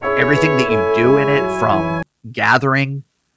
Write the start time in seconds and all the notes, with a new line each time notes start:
0.02 C#4 E4 G#4 C#5
0.33 B3
0.67 A3 C#5 G#5
1.03 G#3
1.37 F#3
1.69 E3